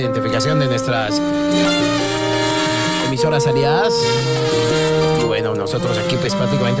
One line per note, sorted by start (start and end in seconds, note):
0.00 1.05 C4
1.07 2.10 D4
2.10 3.15 D#4
3.16 4.21 A#3
4.22 5.78 D#3
5.78 6.27 F3
6.27 6.80 G3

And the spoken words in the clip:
identificación de nuestras emisoras aliadas. Bueno, nosotros aquí pues prácticamente